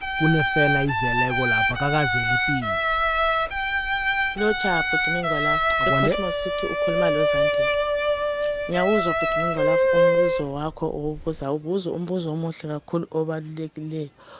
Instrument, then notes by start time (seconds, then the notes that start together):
violin
0.00 G5
0.87 A5
1.29 G5
1.75 F#5
2.61 E5
3.49 G5
4.37 F#5
5.23 E5
6.11 D5
8.73 E5
9.57 C5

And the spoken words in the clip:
kunefena izeleko lapha kakazeli ipilo. Lotsha bhudumingo lafu. Akwande? ecosmos city ukhuluma lo zandile ngiyawuzwa bhudumingo lafu umbuzo wakho owubuza ubuza umbuzo omuhle kakhulu obalulekileyo